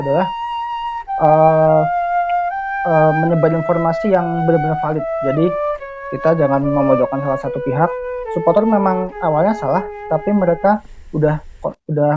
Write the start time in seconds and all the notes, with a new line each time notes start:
0.00 A#5
1.06 G5
1.67 F5
2.50 G5
3.29 E5
4.12 F#5
4.97 E5
5.36 D5
5.79 C#5
6.62 D5
7.02 C#5
7.44 B4
8.25 A4
9.10 G#4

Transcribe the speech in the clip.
adalah uh, uh, menyebar informasi yang benar-benar valid. Jadi kita jangan memojokkan salah satu pihak. Supporter memang awalnya salah, tapi mereka udah udah